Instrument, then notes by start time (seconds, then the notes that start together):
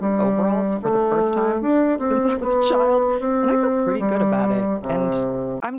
bassoon
0.00 G3
0.81 A3
1.61 D4
1.99 C4
2.42 B3
3.19 C4
3.99 G3
4.81 C3